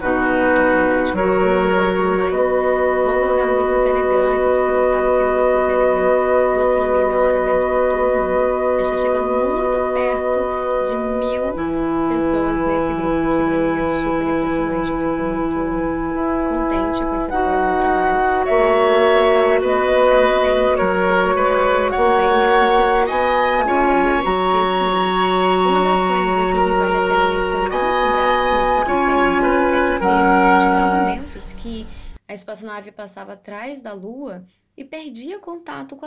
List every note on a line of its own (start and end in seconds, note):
0.00 1.12 B2
0.00 1.17 D#4
0.00 1.15 F#4
0.00 1.15 B4
1.12 2.28 F#3
1.12 11.54 F#4
1.12 2.31 A#4
1.12 2.31 C#5
2.28 11.51 B3
2.28 18.44 B4
2.28 11.53 D#5
11.53 16.14 E3
11.53 17.31 E4
11.53 17.29 G#5
16.14 17.29 E4
17.29 18.46 D#4
17.29 23.65 F#4
17.29 18.44 F#5
18.44 19.61 A#3
18.44 19.60 C#5
18.44 19.60 E5
19.61 20.76 B3
19.61 20.76 B4
19.61 20.76 D#5
20.76 21.35 F#3
20.76 21.35 A#4
20.76 21.90 C#5
21.35 21.93 G#3
21.35 21.91 B4
21.90 23.06 C#5
21.90 23.05 F#5
21.96 23.09 A#3
23.06 23.65 B3
23.06 23.63 D#5
23.06 24.23 G#5
23.65 24.22 C#4
23.65 24.22 F4
23.65 26.55 C#5
24.22 27.70 F#3
24.22 28.83 F#4
24.22 27.70 A#5
26.56 27.70 A#4
27.70 28.85 B3
27.70 28.85 D#5
27.70 30.01 G#5
28.86 30.00 C#4
28.86 30.01 F4
28.86 29.42 C#5
29.42 30.00 B4
30.00 31.15 F#3
30.00 31.16 C#4
30.00 31.15 A#4
30.00 31.17 F#5